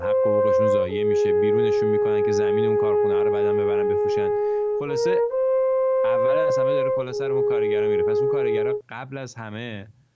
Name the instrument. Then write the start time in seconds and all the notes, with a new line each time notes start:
horn
0.00 C5
0.88 G#4
4.86 A#4
5.30 C5
7.08 G#4